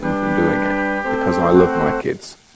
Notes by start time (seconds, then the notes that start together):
0.00 G3 D4 G4 B4
1.03 A3 C4 C5
1.53 F#4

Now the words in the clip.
them from doing it because I love my kids,